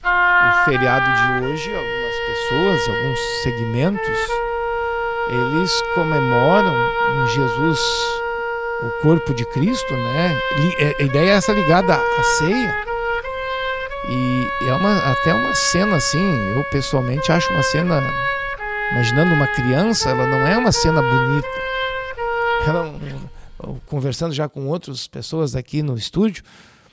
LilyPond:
\new Staff \with { instrumentName = "oboe" } { \time 4/4 \tempo 4 = 84 f'4 g'4 ais'2~ | ais'4. a'8 ais'2~ | ais'1~ | ais'4. c''2 cis''8 |
c''8 ais'4 gis'8 ais'8 c''4 cis''8~ | cis''1 | c''4 cis''4 gis'2 | a'4 ais'4 c''4 ais'4 | }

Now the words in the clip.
o feriado de hoje, algumas pessoas e alguns segmentos, eles comemoram um Jesus, o corpo de Cristo, né? É, a ideia é essa ligada à ceia. E é uma, até uma cena assim, eu pessoalmente acho uma cena, imaginando uma criança, ela não é uma cena bonita. Ela é conversando já com outras pessoas aqui no estúdio,